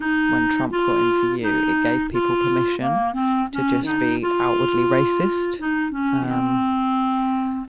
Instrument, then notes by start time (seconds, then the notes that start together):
clarinet
0.00 D#4
0.70 F4
1.40 D#4
2.11 F4
2.80 A#3
3.13 C4
3.51 C#4
3.83 D#4
4.20 F4
5.58 D#4
5.90 C#4
6.26 C4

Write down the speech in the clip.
when Trump got in for you, it gave people permission to just Yeah. be outwardly racist. Yeah.